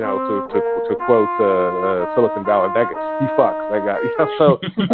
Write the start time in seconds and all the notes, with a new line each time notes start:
0.00 C4
0.51 A#3
0.99 F4
1.97 D#4
2.44 F4
2.94 D#4
3.94 A#4
4.16 G#4